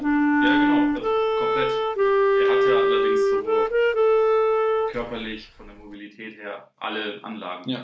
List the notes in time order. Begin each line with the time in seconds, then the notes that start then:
0.00 D4
1.00 A4
1.95 G4
3.44 A4
3.70 A#4
3.94 A4